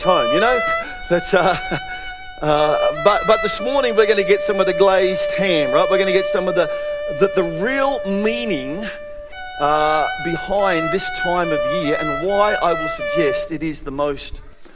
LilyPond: \new Staff \with { instrumentName = "violin" } { \time 4/4 \tempo 4 = 142 d''4 e''4 fis''2~ | fis''2 d''4 e''4~ | e''8 d''2.~ d''8~ | d''1~ |
d''1~ | d''2 fis''2~ | fis''4 e''4 fis''4 d''4 | e''4 fis''4 e''8. d''4~ d''16 | }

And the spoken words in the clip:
home," you know. But uh, uh, but, but this morning we're going to get some of the glazed ham, right? We're going to get some of the, the, the real meaning uh, behind this time of year and why I will suggest it is the most